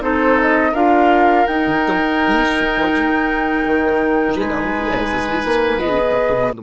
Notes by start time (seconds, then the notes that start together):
0.00 C4 D#4 A4 C5
0.40 D#5
0.71 D4 F4 A#4 F5
1.46 D#4 G5
3.65 D#3
4.35 G#3 B4 G#5
5.44 A#3
5.79 B3 G#4 D#5